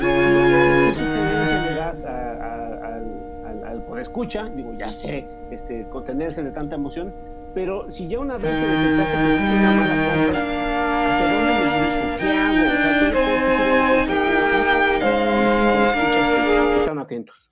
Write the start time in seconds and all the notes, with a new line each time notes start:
0.00 C#3 F4 C#5 G#5
0.49 B4
0.94 D#3 D#4 A#4 F#5
1.88 A#3 D4 F5
8.43 D#3 D#4 G5
9.38 G3
9.84 D#3
10.31 A#3 D4 F5
12.18 D#4 G5
12.66 D4
13.12 C4 C5 G#5
14.06 A#3 G4 G5
15.00 G#3 C5 F5
15.93 A#3 D4 A#4
16.43 G#4